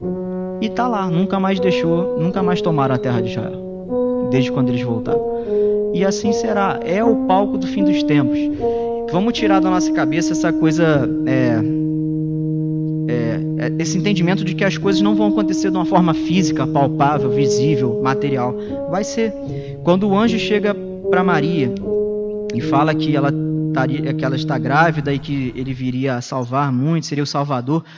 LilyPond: \new Staff \with { instrumentName = "tuba" } { \time 4/4 \tempo 4 = 77 fis2 b4 gis4 | fis4 b4. ais8 gis4 | ais4 c'4 d'4 ais4 | dis'2 dis2~ |
dis2. dis'4~ | dis'4 dis4 gis2 | cis'4 cis4 fis4 g4 | gis4 dis2. | }